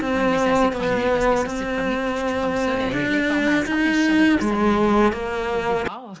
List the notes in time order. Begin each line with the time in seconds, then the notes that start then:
0.00 C4
0.72 B3
1.45 C4
2.92 D4
3.66 D#4
4.40 G#3
5.12 A#3